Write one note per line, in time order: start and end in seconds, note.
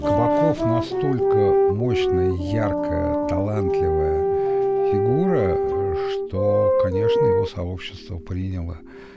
0.01 0.56 D4
0.56 0.86 E4
0.90 1.16 F#4
1.16 1.75 G4
1.78 2.36 F#4
2.38 3.52 D4
3.52 6.32 G4
6.33 6.90 C5
6.90 7.49 A#4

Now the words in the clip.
Да, Кабаков настолько мощная, яркая, талантливая фигура, что, конечно, его сообщество приняло.